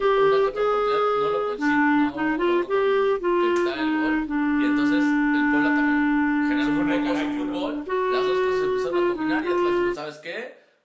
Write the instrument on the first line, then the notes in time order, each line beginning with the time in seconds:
clarinet
0.00 G4
0.53 G#4
1.57 D4
2.14 D#4
2.37 F4
2.67 G4
3.20 F4
3.73 D#4
4.26 D4
7.86 F#4
8.89 F4
9.14 D#4
9.42 F4